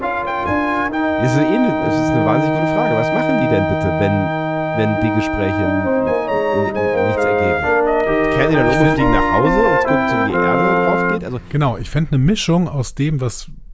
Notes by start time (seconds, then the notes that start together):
0.00 C#4 F4 A#4 F5
0.26 G5
0.45 D4 G#5
0.88 D#4 G5
1.81 D#3
4.94 D#4
5.62 D4
5.83 C4 C5
6.05 A#3 G#5
6.24 G#3 C#5 A#5
6.51 G3
6.73 G#3 C5 G#5
6.92 A#3 G5
7.15 G#3 F5
7.62 A#3 D4 A#4
7.85 D#5
8.05 D#3 G4
8.51 D#4 G5
8.97 D4 F4 A#5
9.39 C4 C5 A5
9.63 A#3
9.83 C4 E4 G5
10.08 A#4
10.31 F3 C4 A4 F5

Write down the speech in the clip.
äh, Es ist, eh eine, es ist eine wahnsinnig gute Frage. Was machen die denn bitte, wenn, wenn die Gespräche nichts ergeben? Kehren die dann um und find- fliegen nach Hause und gucken so, wie die Erde drauf geht? Also, Genau, ich fände eine Mischung aus dem, was